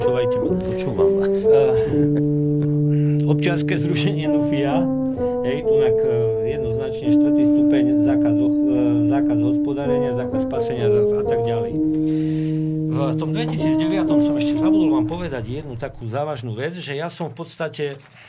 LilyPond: \new Staff \with { instrumentName = "tuba" } { \time 4/4 \tempo 4 = 128 b4 fis4 g4 a4 | d1~ | d4 d'4 c'4 b4 | a2. d'4~ |
d'1~ | d'4 b4 c'8 ais8 gis4 | ais4 dis2.~ | dis4 dis'4 d'4 dis'4 | }